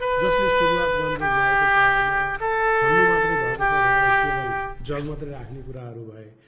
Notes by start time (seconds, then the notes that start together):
0.00 B4
1.19 G4
2.40 A4
3.58 G4